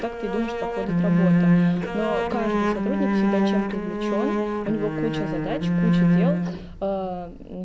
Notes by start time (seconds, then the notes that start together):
0.00 A#3
0.87 F3
1.85 A#3
2.31 G#3
2.75 G3
3.72 G#3
4.67 D#3
5.60 F3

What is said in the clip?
так ты и думаешь, проходит работа. Но каждый сотрудник всегда чем-то увлечен, у него куча задач, куча дел, э, не